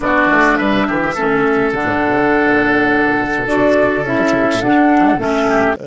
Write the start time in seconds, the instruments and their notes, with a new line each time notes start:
0.00 bassoon B3, clarinet D4, oboe F#4, flute D5
0.30 bassoon A3
0.56 bassoon G3, oboe B4, flute E5
0.87 bassoon E3, oboe G4
1.14 bassoon A3, clarinet C#4, oboe A4
1.72 bassoon D3, clarinet D4, flute F#5
3.46 bassoon D4, clarinet F#4, flute D5
4.02 bassoon C#4, clarinet E4, flute E5
4.61 bassoon D4, clarinet D4, flute F#5
5.18 bassoon A3, clarinet C#4, flute E5
5.48 oboe G4